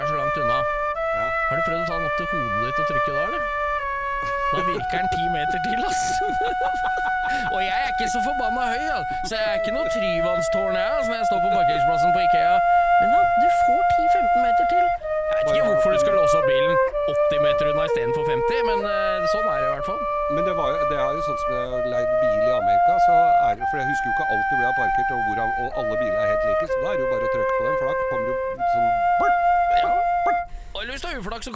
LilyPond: \new Staff \with { instrumentName = "flute" } { \time 4/4 \tempo 4 = 63 d''4 e''4 d''2 | cis''4 fis''2.~ | fis''4.~ fis''16 e''2 f''16~ | f''2.~ f''8. dis''16~ |
dis''8. d''8 c''8 d''4 ais'4 dis''16~ | dis''8. d''2 dis''4 f''16~ | f''8. g''2~ g''16 dis''4 | c''2 f''2 | }